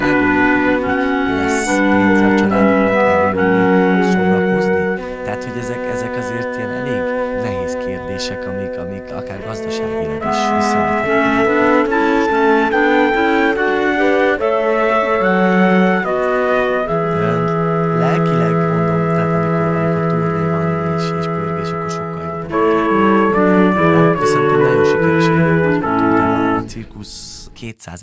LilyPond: <<
  \new Staff \with { instrumentName = "trumpet" } { \time 4/4 \tempo 4 = 72 b'4 fis''2 e''4 | fis''2 dis''2~ | dis''1~ | dis''16 e''2 a''4 g''8.~ |
g''16 fis''4 e''4 fis''4 dis''8.~ | dis''16 e''2.~ e''8.~ | e''2. cis''4 | d''4 cis''8 b'4. a'4 | }
  \new Staff \with { instrumentName = "horn" } { \time 4/4 fis'2 b'8 ais'8 b'4 | ais'8. gis'16 ais'4 b'2~ | b'1~ | b'4~ b'16 a'2~ a'8.~ |
a'8. b'8 cis''2 b'8.~ | b'1~ | b'2. a'4~ | a'8 gis'8 a'4. gis'8 e'4 | }
  \new Staff \with { instrumentName = "clarinet" } { \time 4/4 d'4 cis'4 d'4 cis'8 b8 | cis'4 fis'2.~ | fis'1~ | fis'16 b4 cis'8 d'8 e'8 cis'8 d'8 e'16~ |
e'16 fis'8 g'8 a'2 fis'8.~ | fis'16 gis'2.~ gis'8.~ | gis'2. e'4 | d'8 e'8 fis'4 e'8. d'16 cis'4 | }
  \new Staff \with { instrumentName = "cello" } { \time 4/4 b4. a8 g2 | fis2 b2~ | b2.~ b16 a8.~ | a16 gis4 a8 b8 cis'8 a8 b8 cis'16~ |
cis'16 d'4 a4 fis4 b8.~ | b16 e2.~ e8.~ | e2. a8 g8 | fis8 e8 d4 e4 a,4 | }
>>